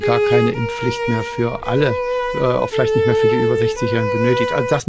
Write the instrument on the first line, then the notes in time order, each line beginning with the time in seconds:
violin
0.00 G#4
0.53 A#4
1.63 B4
2.70 A4
3.75 B4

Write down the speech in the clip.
gar keine Impfpflicht mehr für alle, äh, auch vielleicht nicht mehr für die über 60-Jährigen benötigt. Also das